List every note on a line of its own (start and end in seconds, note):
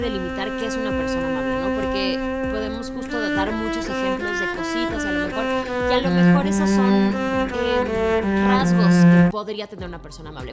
0.00 3.09 C4
3.09 3.46 D4
3.50 3.86 E4
3.87 4.20 C4
4.20 4.56 F4
4.56 4.93 E4
4.93 5.29 D4
5.30 5.66 C4
5.66 6.03 B3
6.03 6.40 F3
6.40 7.12 G3
7.12 7.49 C4
7.50 7.86 B3
7.86 8.23 A3
8.23 8.59 G3
8.61 9.31 F3